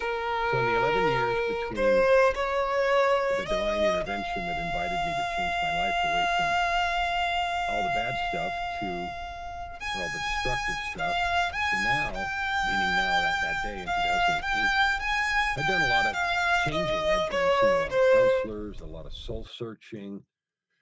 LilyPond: \new Staff \with { instrumentName = "violin" } { \time 4/4 \tempo 4 = 104 ais'2. c''4 | cis''2 dis''4 f''4~ | f''1~ | f''1~ |
f''4 gis''2 f''4 | gis''4 g''2. | f''4 g''4 gis''4 g''4 | f''4 dis''4 cis''4 c''4 | }